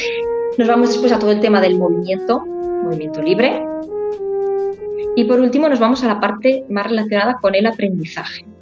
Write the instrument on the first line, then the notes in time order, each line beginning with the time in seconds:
horn
0.00 A#4
0.57 G#4
2.06 F#4
2.40 F4
2.98 D#4
3.87 G#4
4.16 G4
4.78 G#4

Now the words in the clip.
Nos vamos después a todo el tema del movimiento movimiento libre. Y por último nos vamos a la parte más relacionada con el aprendizaje